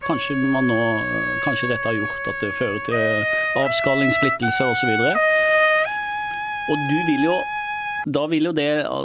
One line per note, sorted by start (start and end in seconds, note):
0.01 2.90 C#5
2.90 3.64 D#5
3.65 4.38 E5
4.41 5.14 F#5
5.14 5.84 D#5
5.84 8.04 G#5